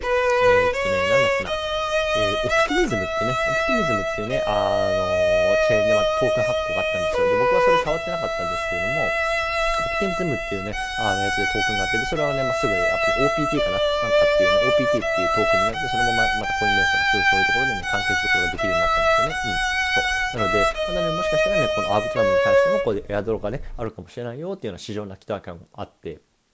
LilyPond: \new Staff \with { instrumentName = "violin" } { \time 4/4 \tempo 4 = 84 b'4 cis''4 dis''4. e''16 fis''16 | e''2 dis''2~ | dis''2 b'4 e''4~ | e''2. fis''4~ |
fis''4 e''2 d''4~ | d''4 e''4 fis''4 g''4~ | g''4 fis''4 e''4 fis''4~ | fis''8 e''8 dis''2 cis''4 | }